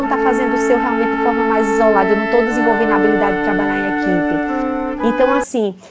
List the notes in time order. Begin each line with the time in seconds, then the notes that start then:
0.00 A3 C#4 A4
1.98 E5
2.45 D3 F#5
2.52 D4
4.00 D4
4.47 C4
4.97 B3 B4 G#5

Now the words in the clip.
um está fazendo o seu realmente de forma mais isolada? Eu não estou desenvolvendo a habilidade de trabalhar em equipe. Então, assim,